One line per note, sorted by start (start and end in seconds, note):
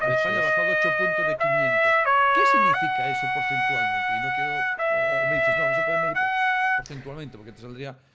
0.00 1.36 D#5
1.39 2.05 E5
2.05 2.73 C#5
2.73 4.78 F#5
4.78 6.14 E5
6.14 6.82 F#5